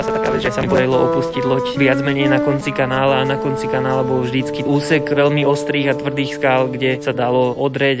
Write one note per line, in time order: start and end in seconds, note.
0.00 0.42 A3
0.42 0.64 G#3
0.65 0.86 F#3
0.90 1.32 E3
1.32 1.73 B3
1.73 2.17 C#4
2.17 2.59 D4
2.59 3.03 G#3
3.06 4.35 A3
4.35 7.60 D3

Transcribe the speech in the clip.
sa taká vec, že sa mi podarilo opustiť loď viac menej na konci kanála a na konci kanála bol vždycky úsek veľmi ostrých a tvrdých skál, kde sa dalo odreť